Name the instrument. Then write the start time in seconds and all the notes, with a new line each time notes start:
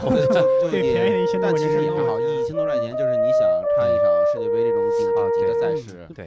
horn
0.00 C5
0.70 A#4
2.53 D5
2.91 D#5
3.63 D5
4.36 A#4